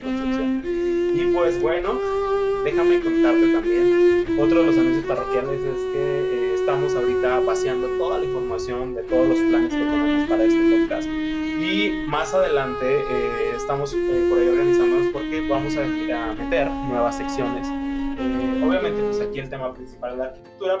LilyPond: \new Staff \with { instrumentName = "viola" } { \time 4/4 \tempo 4 = 99 c'4 f'2 g'4~ | g'8 f'8 e'4 f'4 e'4~ | e'16 fis'16 g'8 fis'2.~ | fis'2. e'4 |
d'4 e'4 dis'2 | gis'2. f'4~ | f'4 dis'2 cis'4~ | cis'2 c'4 gis4 | }